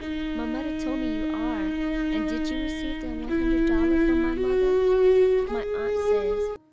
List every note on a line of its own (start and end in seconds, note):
0.00 3.27 D#4
3.29 4.36 E4
4.36 5.45 F#4
5.47 6.56 G#4